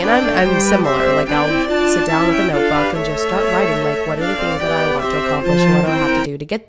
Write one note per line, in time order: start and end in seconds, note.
0.00 0.22 B3
0.00 0.43 D4
0.00 0.42 D5
0.00 0.84 G5
0.23 0.43 A3
0.44 0.85 G3
0.44 1.27 G4
0.44 0.63 C5
0.63 0.83 B4
0.83 1.26 C4
0.83 1.24 C5
0.83 1.26 E5
1.26 1.48 B3
1.26 1.48 D4
1.26 2.07 D5
1.26 1.67 G5
1.48 1.68 C4
1.48 1.67 E4
1.67 2.10 D4
1.67 2.08 F4
1.67 2.31 A5
2.07 2.52 C#4
2.07 2.50 E4
2.07 2.49 E5
2.31 2.52 G5
2.52 2.94 D4
2.52 2.73 F4
2.52 2.73 A4
2.52 2.95 F5
2.73 2.94 G4
2.73 2.93 B4
2.93 4.18 A3
2.93 4.59 A4
2.93 4.18 C#5
2.93 4.20 E5
4.18 4.37 D4
4.18 5.02 D5
4.18 4.59 F5
4.37 4.58 C4
4.59 5.02 B3
4.59 5.41 G4
4.59 4.99 G5
4.99 5.44 C4
4.99 6.05 C5
4.99 5.40 E5
5.41 5.86 F3
5.41 5.83 F4
5.41 5.86 A5
5.85 6.26 C4
5.85 6.26 E4
5.85 6.26 G5
6.05 6.25 A#4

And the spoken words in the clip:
And I'm, I'm similar. Like I'll sit down with a notebook and just start writing like what are the things that I want to accomplish and what do I have to do to get